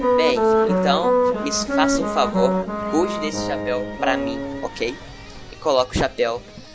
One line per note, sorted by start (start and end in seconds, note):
0.00 0.33 B3
0.34 0.67 A3
0.67 1.00 F#3
1.00 1.33 B3
1.33 1.66 G#3
1.67 2.00 C#4
2.00 2.32 G#3
2.32 2.65 F#3
2.66 3.31 G#3
3.31 3.97 G#2
3.97 4.63 C#3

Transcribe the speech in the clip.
Bem, então me faça um favor, cuide desse chapéu para mim, OK?" E coloca o chapéu